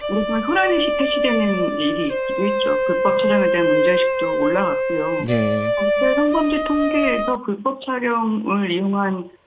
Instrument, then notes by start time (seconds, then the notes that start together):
violin
0.00 D5
2.09 C5
5.27 D5
6.32 D#5